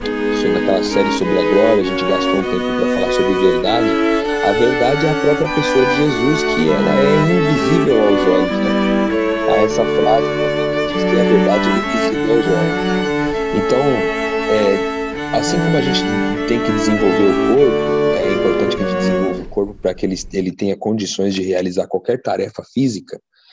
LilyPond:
<<
  \new Staff \with { instrumentName = "violin" } { \time 4/4 \tempo 4 = 99 gis'4. ais'8 b'4 cis''4 | dis''2 e''4 fis''4~ | fis''4 g''4 fis''4 e''4~ | e''4 d''2 cis''4 |
d''2. e''4 | fis''2 e''2~ | e''4 fis''2 e''4~ | e''4 d''2 cis''4 | }
  \new Staff \with { instrumentName = "violin" } { \time 4/4 dis'2 gis'4 fis'4~ | fis'4 b'4 a'2~ | a'4 b'4 fis'4 b'4 | a'8 g'8 fis'4 e'2 |
fis'2 a'4 b'8 a'8~ | a'1~ | a'2.~ a'8 e'8 | a'8 g'8 fis'4 f'4 fis'4 | }
  \new Staff \with { instrumentName = "viola" } { \time 4/4 b4. cis'8 dis'4 cis'4 | b4 fis'4 e'4 d'4~ | d'1 | cis'4 d'4 b4 a4~ |
a2 d'4. cis'8 | d'2 cis'2~ | cis'4 d'2. | cis'4 a4 gis4 ais4 | }
  \new Staff \with { instrumentName = "cello" } { \time 4/4 gis2. ais4 | b2 cis'4 d'4 | cis'4 b4 a4 g4 | a4 b4 g4 a4 |
d2 fis4 g8 a8 | d8 e8 fis8 d8 a2~ | a4 d8 e8 fis8 g8 a4 | a,4 d4 b,4 fis4 | }
>>